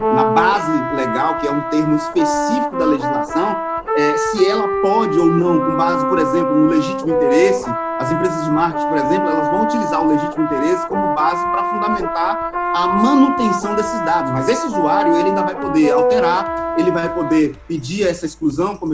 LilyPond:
\new Staff \with { instrumentName = "trombone" } { \time 4/4 \tempo 4 = 110 a4 e'2. | d'4 c'8 d'8 e'4 a'4 | g'2 c'2~ | c'4 b4 e'2 |
d'2. e'4 | d'8 f'4. e'4 f'4~ | f'4 e'2 d'4~ | d'8 cis'8 b4 e'2 | }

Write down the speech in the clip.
na base legal, que é um termo específico da legislação, é, se ela pode ou não, com base, por exemplo, no legítimo interesse, as empresas de marketing, por exemplo, elas vão utilizar o legítimo interesse como base para fundamentar a manutenção desses dados. Mas esse usuário, ele ainda vai poder alterar, ele vai poder pedir essa exclusão, como